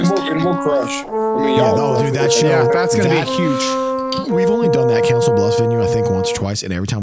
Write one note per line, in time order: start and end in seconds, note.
0.00 1.07 C#4
1.08 2.14 A3
2.14 3.21 A#3
3.22 4.27 C4
4.27 6.41 A#3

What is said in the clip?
and, we'll, and we'll crush. I mean, Yeah, y'all. no, crush dude, it. that show- Yeah, that's gonna That- be huge. We've only done that Council Bluffs venue, I think, once or twice, and every time